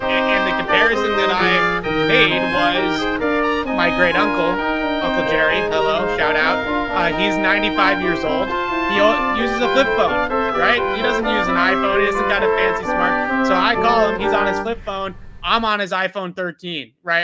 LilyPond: <<
  \new Staff \with { instrumentName = "oboe" } { \time 4/4 \tempo 4 = 131 c''4. d''8 dis''4 f''4 | g''4 gis''4 g''4 f''8 ais''8 | gis''2 g''2 | gis''8 ais''8 f''2~ f''8 g''8~ |
g''2~ g''8 a''4.~ | a''8 g''4. f''8 e''4 g''8~ | g''8 f''8 e''4 d''4 c''4 | d''4 e''4 d''8 c''8 ais'4 | }
  \new Staff \with { instrumentName = "oboe" } { \time 4/4 g'2 c''4 d''4 | dis''8 d''8 c''4 ais'8 c''8 d''4 | dis''4 ais'2 c''4~ | c''8 ais'8 c''8 ais'2~ ais'8~ |
ais'4. c''2 d''8~ | d''4 b'8 c''8 d''8 c''8 d''8 b'8 | c''8 d''4 c''4 b'8 a'4 | g'2 a'4 g'4 | }
  \new Staff \with { instrumentName = "trombone" } { \time 4/4 dis'4. d'8 c'8 dis'8 gis'4 | ais'4 dis'8 f'8 g'8 gis'8 ais'4 | dis'4 f'4 dis'2~ | dis'4. d'8 dis'8 f'8 d'8 dis'8~ |
dis'4 f'8 g'8 e'8 f'4.~ | f'8 g'8 f'8 e'8 d'8 a'8 g'8 f'8 | e'8 d'8 e'16 f'16 g'4 f'8 e'4 | d'4 c'4 a4 d'4 | }
  \new Staff \with { instrumentName = "tuba" } { \time 4/4 c'4. ais8 gis8 g8 f4 | dis4 c'8 d'8 dis'4 d'4 | c'4 d'4 dis'8 d'8 c'8 ais8 | gis8 g8 gis8 ais8 c'8 d'8 ais8 dis'8~ |
dis'4 d'8 e'8 c'8 f'8 e'8 d'8 | c'8 b8 g8 a8 b8 c'8 b8 g8 | a8 b8 c'4 g4 a4 | b4 c'4 fis4 g4 | }
>>